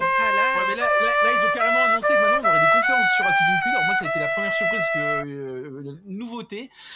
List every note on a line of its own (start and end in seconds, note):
0.00 0.79 C5
0.80 1.59 D5
1.59 1.99 E5
2.02 2.42 D5
2.43 2.82 E5
2.82 3.23 F#5
3.23 3.61 G5
3.61 4.01 F#5
4.04 5.23 E5